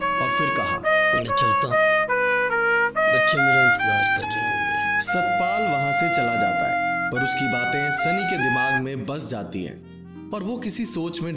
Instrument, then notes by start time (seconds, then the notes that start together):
trumpet
0.00 C#5
0.83 D#5
1.27 C#5
1.70 D#5
2.08 B4
2.50 A#4
2.95 D#5
3.36 F5
3.78 G5
4.21 G#5
5.07 F5
7.14 F#5
7.98 F5
8.18 F#5
8.38 G#5